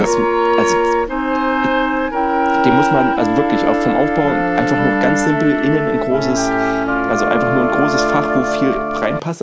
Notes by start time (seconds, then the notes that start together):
0.00 A#3 F4 C#5 A#5
1.06 C4 D#4 C5 G#5
2.11 C#4 E4 A#4 G5
3.16 D4 A4 F5
4.23 F3 D4
4.75 G3
5.29 A3 E5
6.06 A2 C#4
6.34 G4
6.86 F4 D5
7.12 D3 A3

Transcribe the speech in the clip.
Das, also, den muss man, also wirklich, auch vom Aufbau einfach nur ganz simpel, innen ein großes, also einfach nur ein großes Fach, wo viel reinpasst.